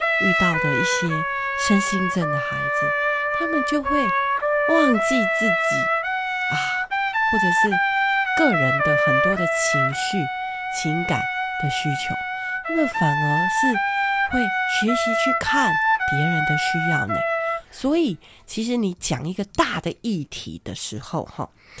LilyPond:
\new Staff \with { instrumentName = "trumpet" } { \time 4/4 \tempo 4 = 109 e''4 b'4 cis''2 | d''2. cis''4 | d''4 e''2 fis''4~ | fis''8 g''8 a''4 g''4 fis''8 e''8 |
d''4 e''4 fis''2~ | fis''2. e''8 a''8~ | a''4 g''4 fis''4 e''4 | a''4 fis''2 e''4 | }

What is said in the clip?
遇到的一些身心症的孩子，他们就会忘记自己啊，或者是个人的很多的情绪、情感的需求，他们反而是会学习去看别人的需要呢。所以，其实你讲一个大的议题的时候，哈，